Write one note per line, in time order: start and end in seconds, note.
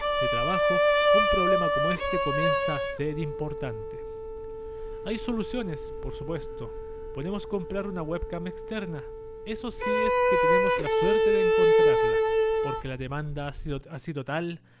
0.00 1.97 D5
1.99 2.97 C#5
2.97 9.81 A4
9.81 10.79 B4
10.85 12.81 A4